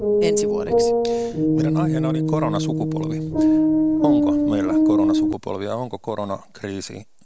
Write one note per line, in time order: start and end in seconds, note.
0.00 0.66 G#3
0.69 1.33 A#3
1.33 3.31 D#3
3.34 3.99 D#4
3.99 4.65 D4
4.65 5.31 D#4